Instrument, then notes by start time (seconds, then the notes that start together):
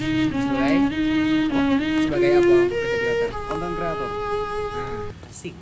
viola
0.00 D#4
0.31 C#4
0.90 D#4
1.50 C#4
1.79 D#4
2.14 F4
2.70 A#4
3.31 G#4